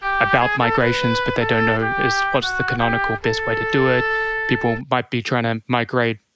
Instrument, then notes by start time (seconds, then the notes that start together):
oboe
0.01 G4
0.39 G#4
0.59 A4
0.79 B4
1.39 A4
1.80 G4
2.41 F#4
2.78 G4
3.23 A4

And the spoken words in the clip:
about migrations, but they don't know is what's the canonical best way to do it. People might be trying to migrate